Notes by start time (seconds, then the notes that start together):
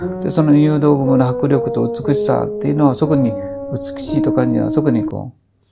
0.00 F#3
1.03 B3
1.51 A#3
2.02 G#3
3.04 C#4
4.07 D#4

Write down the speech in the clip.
で、その入道雲の迫力と美しさっていうのは、そこに美しいと感じるのは、そこにこ